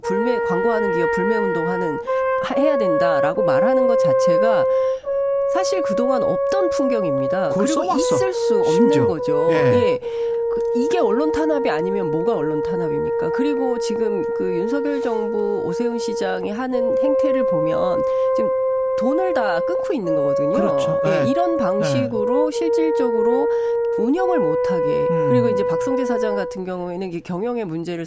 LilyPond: \new Staff \with { instrumentName = "horn" } { \time 4/4 \tempo 4 = 72 ais'2~ ais'8 c''8 cis''4 | c''2 cis''2~ | cis''4. b'8 ais'4 b'4 | ais'1~ |
ais'1 | c''1 | cis''2~ cis''8 b'8 ais'4~ | ais'4 b'2. | }